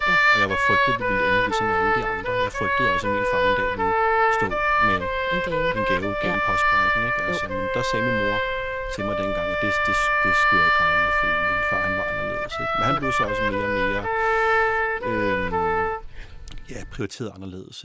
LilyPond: \new Staff \with { instrumentName = "oboe" } { \time 4/4 \tempo 4 = 120 d''4 cis''4 b'4 a'4~ | a'8 b'8 cis''4 b'4. a'8~ | a'4 d''4 c''4 b'8 c''8 | d''2. c''4~ |
c''2 d''2~ | d''1~ | d''4 e''4 d''8 c''8 b'4 | a'2 b'4 a'4 | }